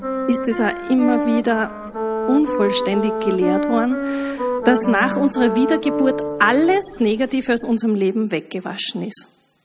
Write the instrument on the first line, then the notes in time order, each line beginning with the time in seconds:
bassoon
0.00 C4
0.49 F4
0.97 D4
1.43 G#3
1.93 A3
2.43 B3
2.90 A3
3.38 D4
3.88 C#4
4.36 B3
4.61 A3
4.82 G3
5.33 A3
5.81 D3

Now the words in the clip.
ist es auch immer wieder unvollständig gelehrt worden, dass nach unserer Wiedergeburt alles Negative aus unserem Leben weggewaschen ist.